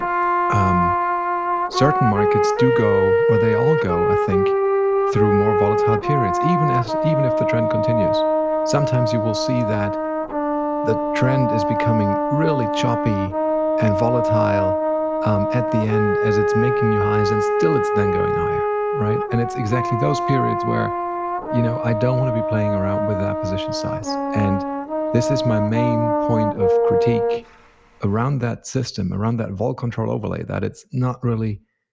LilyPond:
\new Staff \with { instrumentName = "trombone" } { \time 4/4 \tempo 4 = 70 f'2 fis'8 gis'8 ais'4~ | ais'8 gis'8 g'4 gis'4 f'4 | dis'1 | d'2.~ d'8 dis'8~ |
dis'2~ dis'8 gis'4.~ | gis'2~ gis'8 fis'8 f'4~ | f'4 dis'2. | cis'4 dis'4 d'4 ais4 | }